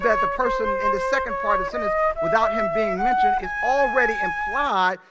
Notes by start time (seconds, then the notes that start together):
0.00 C#5
0.43 C5
1.27 C#5
1.71 D#5
2.15 E5
2.97 F#5
3.41 G#5